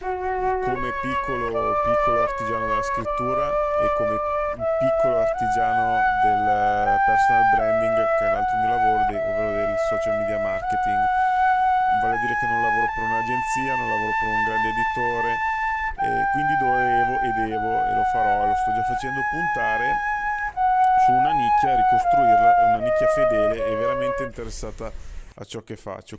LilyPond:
\new Staff \with { instrumentName = "flute" } { \time 4/4 \tempo 4 = 79 fis'4 cis''4 d''4 cis''4 | d''2 e''4 fis''4~ | fis''4 g''4 e''4 fis''4 | e''2 fis''2 |
gis''4 a''2.~ | a''4 g''2 fis''4~ | fis''4 gis''2 fis''4 | gis''8 fis''8 f''4 dis''4 cis''4 | }